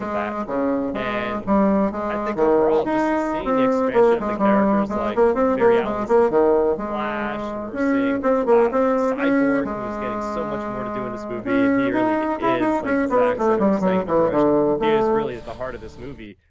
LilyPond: \new Staff \with { instrumentName = "bassoon" } { \time 4/4 \tempo 4 = 126 gis4 cis4 gis4 g4 | gis4 dis4 dis'4~ dis'16 c'8.~ | c'16 ais8 gis8 g4 gis8 ais8 c'8 ais16~ | ais16 gis8 ais8 dis4 gis4.~ gis16~ |
gis16 cis'4 c'8 ais8 c'4 cis'8.~ | cis'16 gis2.~ gis8. | cis'4 dis'4 e'8 dis'8 cis'8 b8 | a8 g8 fis8 e8 d4 a4 | }